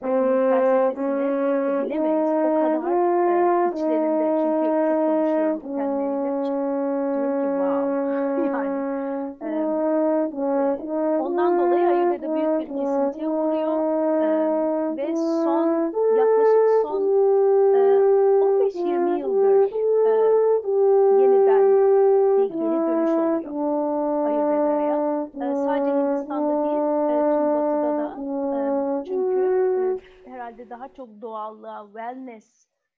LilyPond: \new Staff \with { instrumentName = "horn" } { \time 4/4 \tempo 4 = 64 c'4 cis'4 dis'4 f'4 | dis'2 cis'2~ | cis'2 dis'4 cis'8 dis'8 | f'4 dis'8 cis'8 dis'2 |
e'4 a'4 g'2 | f'8 g'8 a'4 g'2 | e'4 d'2 cis'4 | d'2 cis'4 fis'4 | }